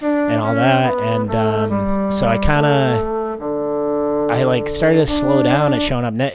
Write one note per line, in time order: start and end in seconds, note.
0.01 0.42 D4
0.42 0.82 C#4
0.82 1.24 B3
1.28 1.69 A3
1.69 2.53 G3
2.53 3.37 A3
3.38 5.06 D3
5.06 5.91 D4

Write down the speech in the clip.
and all that. And um, so I kind of I like started to slow down at showing up.